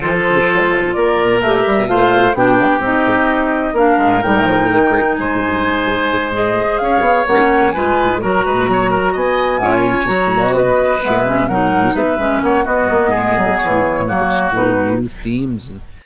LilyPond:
<<
  \new Staff \with { instrumentName = "flute" } { \time 4/4 \tempo 4 = 128 c''2 d''4 e''4 | f''4 g''4 dis''2 | f''4 g''2 gis''4~ | gis''4. dis''4 f''4 fis''8~ |
fis''8 gis''4 ais''2 gis''8~ | gis''4. ais''4 dis''4 e''8~ | e''8 fis''4 e''4 fis''8 dis''4~ | dis''4 cis''2 b'4 | }
  \new Staff \with { instrumentName = "oboe" } { \time 4/4 a'2 ais'2 | c''4 g'2. | ais'2. c''4~ | c''2~ c''8 cis''4.~ |
cis''8 b'4 ais'8 b'8 cis''8 ais'8 dis''8~ | dis''8 cis''2 b'4.~ | b'8 ais'4 b'4 cis''8 fis'4 | gis'2 fis'2 | }
  \new Staff \with { instrumentName = "clarinet" } { \time 4/4 f'2. g'4 | f'4 d'4 dis'2 | d'4 dis'2.~ | dis'4. gis'2 cis'8~ |
cis'8 f'4 fis'2~ fis'8~ | fis'8 f'4 fis'2 b8 | cis'8 dis'4. cis'4 b4~ | b2 ais4 dis'4 | }
  \new Staff \with { instrumentName = "bassoon" } { \time 4/4 f2 ais4 a8 g8 | a4 b4 c'2 | ais8 gis8 g8 f8 dis4 gis4~ | gis2~ gis8 cis'8 b8 ais8~ |
ais8 gis4 fis8 gis8 fis4 b8~ | b8 cis'4 fis4 b4 gis8~ | gis8 fis4 b8 gis8 ais8 b8 ais8 | gis8 fis8 e4 fis4 b,4 | }
>>